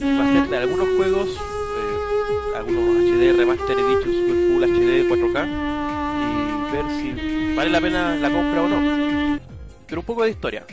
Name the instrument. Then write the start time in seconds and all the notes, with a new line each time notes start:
viola
0.00 C#4
0.45 F#4
1.36 G#4
2.67 F4
3.58 G4
4.04 F4
5.35 D4
7.16 D#4
8.05 D4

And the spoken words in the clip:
va a ser de algunos juegos, eh, algunos HD, Remaster Edition, Super Full HD, 4K, y ver si vale la pena la compra o no. Pero un poco de historia.